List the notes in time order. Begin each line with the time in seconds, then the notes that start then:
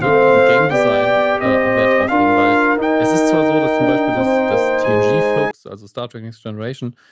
0.00 A3 C4 C5 F5
0.70 B3 G4 D5 G5
1.40 C4 C5 D#5
2.08 D4 F4 A#4 F5
2.77 D#4 G5
3.79 D4
4.15 C4 C5
4.49 A#3
4.83 G#3 G#5